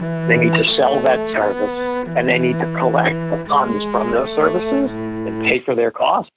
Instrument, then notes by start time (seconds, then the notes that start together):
cello
0.00 E3
0.67 A3
1.38 B3
2.06 E3
3.46 G#3
4.16 A3
4.85 A2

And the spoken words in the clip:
They need to sell that service and they need to collect the funds from those services and pay for their costs.